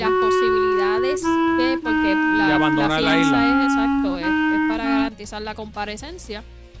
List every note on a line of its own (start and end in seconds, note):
0.00 1.19 F#4
1.19 1.79 E4
1.82 2.98 D#4
2.98 4.18 C#4
4.19 4.79 D#4
4.79 5.09 C#4